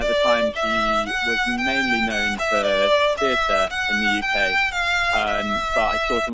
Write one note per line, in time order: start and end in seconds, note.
0.00 0.53 D5
0.55 1.06 E5
1.06 1.57 F#5
1.57 2.10 G5
2.10 2.36 F#5
2.39 2.63 E5
2.63 3.15 D5
3.17 3.69 E5
3.69 4.21 F#5
4.21 4.71 G5
4.71 5.24 F5
5.27 6.30 E5